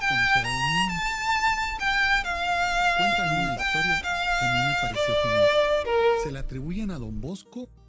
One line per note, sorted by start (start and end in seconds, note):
0.00 0.44 G5
0.44 0.88 A#5
0.89 1.78 A5
1.79 2.24 G5
2.24 3.58 F5
3.58 4.03 G5
4.03 4.92 F5
4.95 5.84 D5
5.84 6.29 A#4